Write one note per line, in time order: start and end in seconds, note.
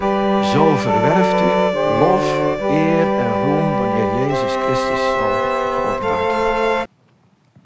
0.00 0.86 G3
0.00 0.82 G4
0.00 0.84 B4
0.00 4.29 D5
0.84 1.71 F#3
0.84 1.27 A4
0.84 1.72 A4
1.29 1.72 B4
1.72 2.58 D3
1.72 2.14 G4
1.72 2.58 C5
2.14 2.57 F#4
2.58 4.29 G3
2.58 6.00 G4
2.58 4.29 B4
4.29 5.14 C4
4.29 6.86 C5
4.29 6.00 E5
5.14 6.00 B3
6.00 6.86 A3
6.00 6.86 A4
6.00 6.86 F5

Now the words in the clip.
zo verwerft u lof, eer en roem wanneer Jezus Christus zal geopenbaard worden.